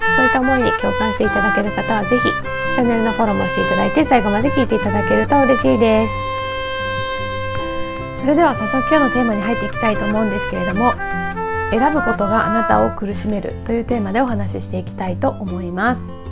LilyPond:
\new Staff \with { instrumentName = "oboe" } { \time 4/4 \tempo 4 = 148 a'4 g'8 a'8 b'4 g'4 | c''4 d''4 c''4 b'4 | c''2 b'4 c''8 b'8 | a'4 d''4 c''2~ |
c''1~ | c''4 d''2 c''4 | d''8 c''8 b'4 c''8 d''8 g'4 | a'4 g'8 f'8 e'2 | }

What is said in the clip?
そういった思いに共感していただける方は是非チャンネルのフォローもしていただいて最後まで聞いていただけると嬉しいです。それでは早速今日のテーマに入っていきたいと思うんですけれども選ぶことがあなたを苦しめるというテーマでお話ししていきたいと思います。